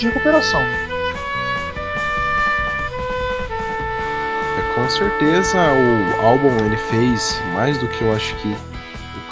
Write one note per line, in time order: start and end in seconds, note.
0.02 0.88 A4
0.88 1.14 B4
1.14 1.72 C#5
1.75 2.91 D5
2.91 3.49 B4
3.49 8.58 A4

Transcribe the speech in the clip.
de recuperação. Com certeza o álbum ele fez mais do que eu acho que o